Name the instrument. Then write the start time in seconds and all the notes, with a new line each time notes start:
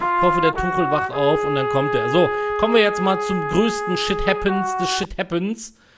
trombone
0.00 F4
0.56 F#4
1.12 G#4
4.47 F#4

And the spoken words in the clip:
Ich hoffe, der Tuchel wacht auf und dann kommt er. So, kommen wir jetzt mal zum größten Shit Happens des Shit Happens,